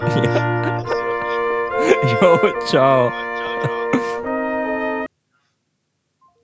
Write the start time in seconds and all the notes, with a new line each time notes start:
0.00 A#2 D4 F4 A#4
0.84 A#3 F4 A#4 D5
1.69 A3 C5 F5
2.53 A#3 A#4 D5
4.23 C4 D#4 D#5
4.64 A4